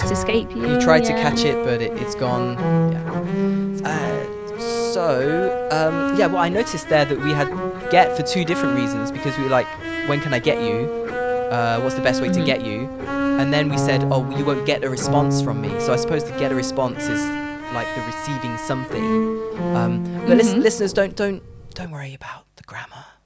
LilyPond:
\new Staff \with { instrumentName = "double bass" } { \time 4/4 \tempo 4 = 92 fis4 b4 ais4 gis8 fis8 | e8. f16 g4 gis4 ais4 | b4 cis'4 dis'8 e'8 fis'8 fis8 | b4 cis'4 dis'4 e'4 |
ais4 b4 c'2 | cis'4 cis4 gis4 cis4 | ais4 c'4 d'4 dis'4~ | dis'4 a4 f4 ais4 | }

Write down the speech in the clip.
just escape you. you tried to catch it, but it, it's gone. Yeah. It's gone. Uh, so um, yeah, well, I noticed there that we had get for two different reasons because we were like, when can I get you? Uh, what's the best way to Mhm. get you? And then we said, oh, you won't get a response from me. So I suppose to get a response is like the receiving something. Um, but lis- Mhm. listeners, don't don't don't worry about the grammar.